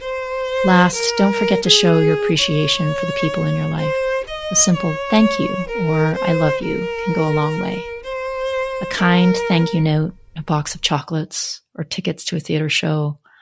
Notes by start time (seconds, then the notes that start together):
0.00 C5
0.92 A#4
1.64 G#4
2.37 C#5
3.77 C5
4.27 D#5
4.73 C#5
5.67 A#4
6.14 C5
6.61 A#4
8.03 C5
8.96 A#4